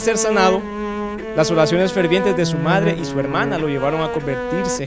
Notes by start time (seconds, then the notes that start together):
0.00 A3
0.58 G#3
1.20 A3
1.81 B3
2.39 E3
2.98 C#3
3.60 A#3
4.20 B3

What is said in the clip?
ser sanado, las oraciones fervientes de su madre y su hermana lo llevaron a convertirse